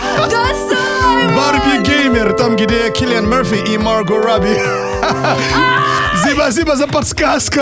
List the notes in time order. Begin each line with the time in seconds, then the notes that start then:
0.00 B3 D4 G4 D5
0.99 C4 E5
2.03 A3 A4
3.03 F3 D5
4.06 G3 B3 G4
5.09 C3 E4 C5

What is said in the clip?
Да, Саймон! Барби Геймер, там, где Киллиан Мерфи и Марго Робби. Спасибо за подсказку.